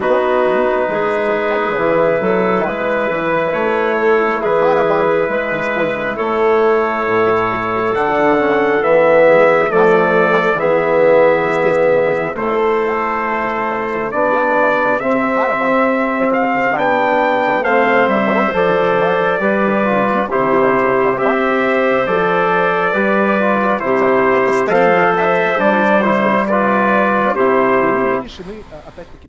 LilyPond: <<
  \new Staff \with { instrumentName = "trumpet" } { \time 4/4 \tempo 4 = 68 b'1 | cis''4 b'2 cis''4~ | cis''4 fis''4 e''4 d''4 | e''2 c''2 |
d''4 e''4. f''8 g''4 | f''8 e''8 d''2 c''4 | e''4 d''2 c''4 | f''8 e''8 d''8 c''8 d''4 c''4 | }
  \new Staff \with { instrumentName = "clarinet" } { \time 4/4 fis'4 gis'4. a'8 b'4~ | b'8 a'8 gis'4 b'4 a'4~ | a'2~ a'8 gis'8 a'4 | gis'2 a'2 |
g'1 | c''2 b'4 g'4 | c''2 b'4 g'4 | c''2 b'4 g'4 | }
  \new Staff \with { instrumentName = "trombone" } { \time 4/4 dis'2 e'2~ | e'1~ | e'4 d'8 cis'8 b4 a4 | b2 e'2 |
d'4 c'2 d'4 | c'4 a'4 g'8 f'8 e'4 | g'4 a'4 g'8 f'8 e'4 | a'4 d'8 e'8 f'4 e'4 | }
  \new Staff \with { instrumentName = "bassoon" } { \time 4/4 b4 gis4 e8 fis8 gis8 e8 | a4 e4 gis4 a4 | a,4 d4 e4 f4 | e2 a2 |
b4 c'2 b4 | a8 g8 f4 g4 c4 | c'4 f4 g4 c4 | f4 g2 c4 | }
>>